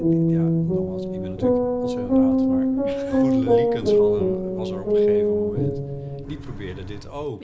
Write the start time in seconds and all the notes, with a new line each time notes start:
0.00 E3
0.68 F#3
1.41 B3
2.09 C4
2.76 C#4
3.11 C4
3.46 A#3
3.84 G#3
4.18 F#3
4.85 G#3
5.56 C#3